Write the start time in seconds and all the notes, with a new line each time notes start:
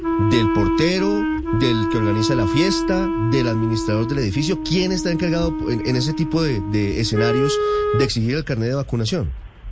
0.00 E4
0.92 D#4
1.42 E4
4.27 D#4
7.13 G#4